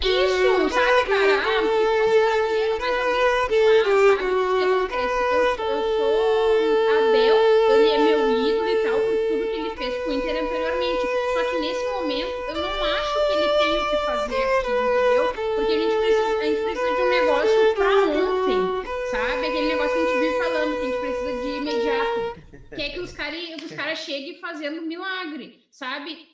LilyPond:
\new Staff \with { instrumentName = "violin" } { \time 4/4 \tempo 4 = 86 fis'4 b'8 g'8 a'2 | b'4 a'8 g'8 fis'4 b'4 | a'1~ | a'2 b'2~ |
b'2 d''2~ | d''8 c''8 b'4 a'2 | b'4 a'8 g'8 fis'4 b'4~ | b'2. ais'4 | }